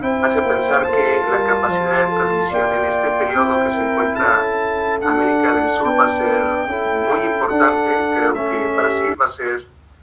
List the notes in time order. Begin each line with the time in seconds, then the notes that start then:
0.00 C4 E4 C5 G5
0.42 A#3
0.84 A3 F4 A5
1.24 G3 A#4
1.67 F3 C5
2.09 A4
2.50 A#3 D5 G5
3.34 C4 E4 C5
3.74 A#4
4.15 C#4 A4 A5
5.01 D4 F#5
5.84 B3 B4 G5
6.65 C#4 E4 A4
7.49 D4 F#5
8.34 A3 C#4 E5
8.77 G4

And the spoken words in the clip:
hace pensar que la capacidad de transmisión en este periodo que se encuentra América del Sur va a ser muy importante. Creo que Brasil va a ser